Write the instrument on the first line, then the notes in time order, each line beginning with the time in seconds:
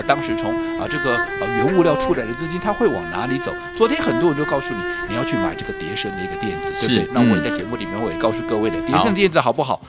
cello
0.01 E4
0.86 F4
1.27 G4
1.71 C4
2.16 F4
3.82 E4
4.23 F4
5.07 E4
5.50 G4
7.18 D4
7.61 E4